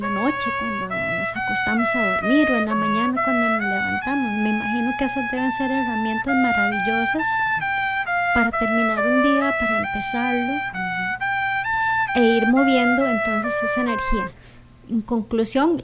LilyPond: \new Staff \with { instrumentName = "trumpet" } { \time 4/4 \tempo 4 = 134 cis''2 e''4 fis''4 | e''4 dis''4 cis''4 e''4 | fis''4 gis''2. | a''2 f''4 g''4 |
a''4 g''4 f''4 e''4 | d''4 e''4 g''2 | fis''4 g''4 a''4 g''4 | f''4 e''4 d''4 c''4 | }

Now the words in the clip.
la noche cuando nos acostamos a dormir o en la mañana cuando nos levantamos. Me imagino que esas deben ser herramientas maravillosas para terminar un día, para empezarlo e ir moviendo entonces esa energía. En conclusión,